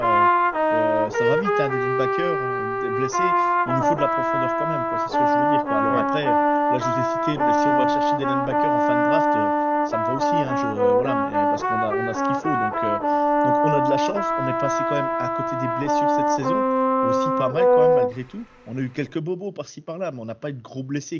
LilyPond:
\new Staff \with { instrumentName = "trombone" } { \time 4/4 \tempo 4 = 106 f'4 dis'4 ais'8 gis'8 g'4~ | g'4. f'4 e'16 d'16 e'4~ | e'4 d'4 cis'4 d'4 | e'4 d'4. cis'8 d'4~ |
d'4. e'8 d'8 cis'8 b8 cis'8 | d'8 fis'8 g'8 cis'8 fis'8 e'8 d'4~ | d'4 e'2. | d'4 c'2 b4 | }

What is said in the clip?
euh, euh, ça va vite, hein, des linebackers euh, des blessés. Il nous faut de la profondeur quand même, quoi. C'est ce que je veux dire, quoi. Alors Ouais. après, là, je vous ai cité, mais si on va chercher des linebackers en fin de draft, euh, ça me va aussi, hein. Je, euh, voilà, mais parce qu'on a, on a ce qu'il faut. Donc, euh, donc, on a de la chance. On est passé quand même à côté des blessures cette saison. Aussi pas mal quand même malgré tout. On a eu quelques bobos par-ci par-là, mais on n'a pas eu de gros blessés